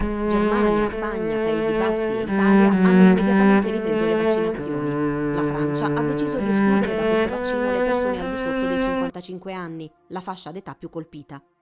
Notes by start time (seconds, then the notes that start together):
0.00 G#3
0.91 A3
2.28 G3
2.71 F#3
3.18 G3
3.62 A3
4.57 D3
6.38 G3
6.86 A3
7.29 B3
8.20 C4